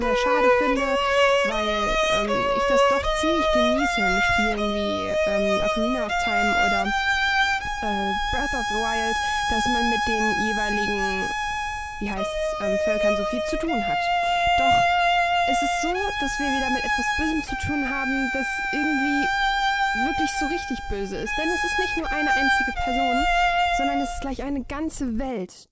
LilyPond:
\new Staff \with { instrumentName = "violin" } { \time 4/4 \tempo 4 = 79 b'4 cis''4 dis''4 cis''4 | dis''4 f''4 dis''2 | f''4 g''4 gis''2~ | gis''1 |
dis''2 f''2~ | f''4 gis''2 g''4~ | g''1 | gis''4 g''4 f''2 | }